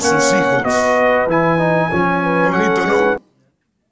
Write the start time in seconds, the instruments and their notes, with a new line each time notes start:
0.00 tuba A#3, trombone C#4, horn C#5, trumpet F#5
0.62 tuba B3, trombone F#4, horn B4, trumpet D#5
1.27 tuba E3, trombone E4, trumpet G#5
1.58 trombone D#4
1.91 tuba F3, trombone C#4, horn C#5
2.22 horn B4
2.52 tuba F#3, horn A4, trumpet F#5
2.84 tuba G#3, horn B4